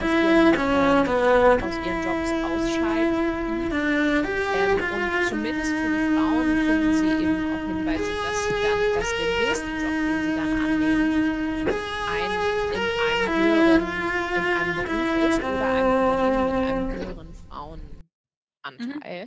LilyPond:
\new Staff \with { instrumentName = "cello" } { \time 4/4 \tempo 4 = 113 e'4 cis'4 b4 e'4~ | e'2. d'4 | g'4 f'4 dis'2~ | dis'2. gis'4~ |
gis'4 ais'4 dis'2~ | dis'2 gis'2 | ais'4 e'4 f'2 | e'4 c'2. | }